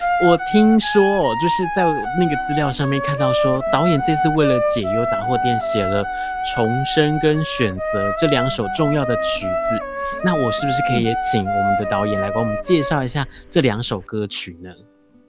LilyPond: \new Staff \with { instrumentName = "flute" } { \time 4/4 \tempo 4 = 147 f''4 fis''4 gis''4 ais''4 | gis''4 fis''4.~ fis''16 cis''4 d''16~ | d''8. e''4 fis''4 d''4 e''16~ | e''8. fis''4 e''4 fis''4~ fis''16~ |
fis''2 cis''4 dis''4 | e''4 fis''8 e''8 dis''4 e''4 | cis''4 dis''4 f''4 fis''4 | f''4 dis''2 cis''4 | }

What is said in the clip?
我听说，哦就是在那个资料上面看到说，导演这次为了解忧杂货店写了《重生》跟《选择》这两首重要的曲子。那我是不是可以也请我们的导演来帮我们介绍一下这两首歌曲呢？